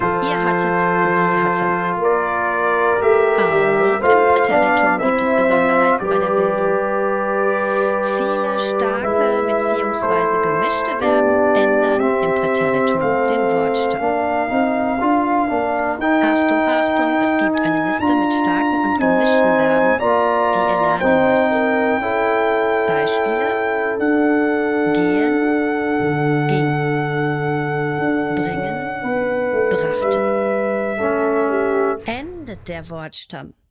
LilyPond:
<<
  \new Staff \with { instrumentName = "trumpet" } { \time 4/4 \tempo 4 = 60 c''2 d''4 e''4 | f''4 e''4 d''2~ | d''4 e''4 c''4 d''4 | e''4 f''2. |
g''4. gis''8 ais''4 gis''4 | ais''4 g''2. | fis''1~ | fis''2 e''2 | }
  \new Staff \with { instrumentName = "horn" } { \time 4/4 a'2 ais'2 | c''8 d''8 c''4 b'2~ | b'2 a'4 g'4~ | g'4 a'4 ais'2~ |
ais'2. c''4 | d''4 c''8 ais'8 a'2~ | a'1~ | a'4 b'2 a'8 g'8 | }
  \new Staff \with { instrumentName = "trombone" } { \time 4/4 f'2. g'4 | f'8 d'8 e'8 f'8 g'2~ | g'4 e'2 d'4 | c'2 d'8 dis'8 f'8 d'8 |
dis'2 f'4 dis'4 | f'4 dis'4 e'2 | d'1~ | d'2. cis'4 | }
  \new Staff \with { instrumentName = "tuba" } { \time 4/4 f2 ais4 a8 g8 | a8 b8 c'4 g2~ | g4 gis4 a4 b4 | c'4 a4 ais8 c'8 d'8 ais8 |
dis'2 d'4 c'4 | ais4 c'4 cis'2 | d'2 d2 | d'8 cis'8 b8 a8 g4 a4 | }
>>